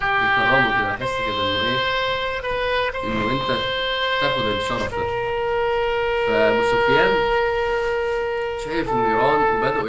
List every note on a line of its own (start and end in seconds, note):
0.00 0.97 G4
1.00 2.42 C5
2.42 2.92 B4
2.92 4.89 C5
4.91 8.84 A#4
8.86 9.84 A4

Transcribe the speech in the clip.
بيكرمه كده. بحس كده إنه إيه؟ إنه أنت تاخد الشرف ده. فأبو سفيان شايف النيران وبدأوا